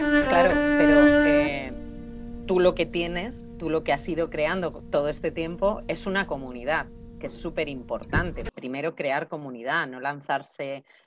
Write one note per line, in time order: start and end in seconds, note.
0.00 0.24 D4
0.24 0.48 C4
0.51 1.46 D4
1.46 8.48 A#3